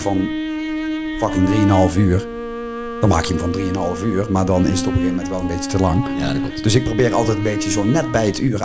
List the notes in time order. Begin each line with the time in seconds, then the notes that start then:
0.00 D#4
1.27 D4
1.95 A#3
4.53 C4
5.20 C#4
6.49 D#4